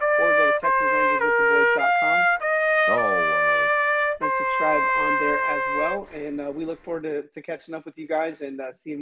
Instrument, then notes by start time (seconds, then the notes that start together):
trumpet
0.00 D5
0.63 C5
1.20 A#4
1.78 F5
2.40 D#5
2.97 D5
4.21 C5